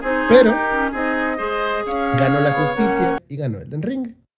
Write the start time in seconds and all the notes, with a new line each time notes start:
0.00 C4 D#4 G#4 C5
0.26 C#4
0.45 D#4 G4 A#4
0.71 C#4
0.91 C4 D#4 G#4 D#5
1.37 G#3 G#4 C5
1.85 C#4 C#5 F5
2.53 B3
2.74 A#3 C#4 F#5